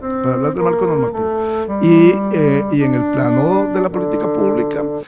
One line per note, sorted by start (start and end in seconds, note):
0.00 0.56 C4
0.57 1.12 A#3
1.12 1.67 A3
1.67 2.77 G3
2.77 3.88 D4
3.91 5.02 D3